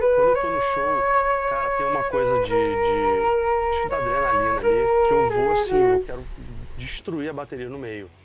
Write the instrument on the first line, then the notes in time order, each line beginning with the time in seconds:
flute
0.00 B4
0.35 C#5
2.11 B4
2.49 A#4
3.89 C#5
4.62 A#4
5.29 G#4
5.66 F#4